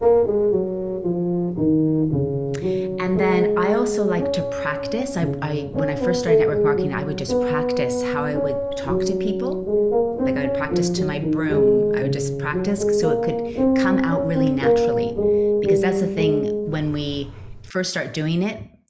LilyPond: \new Staff \with { instrumentName = "tuba" } { \time 4/4 \tempo 4 = 115 ais8 gis8 fis4 f4 dis4 | cis4 fis4 gis2 | cis'2 cis4 cis'8 b8 | a8 gis8 fis4 b2 |
cis'4 fis4. gis8 ais8 c'8 | cis'8 f8 fis8 dis8 gis4 cis4 | fis8 gis8 ais4 c'4 cis'8 c'8 | ais4 gis4 g4 gis4 | }